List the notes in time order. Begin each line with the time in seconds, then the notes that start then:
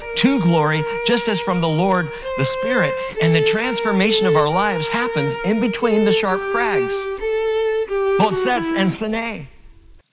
0.00 A#4
2.22 C5
3.15 A4
3.59 A#4
4.03 A4
4.48 A#4
5.80 A4
6.28 G4
7.20 A4
7.88 G4
8.30 F#4
8.54 E4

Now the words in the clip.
to glory, just as from the Lord, the Spirit. And the transformation of our lives happens in between the sharp crags. Botzets and Sene.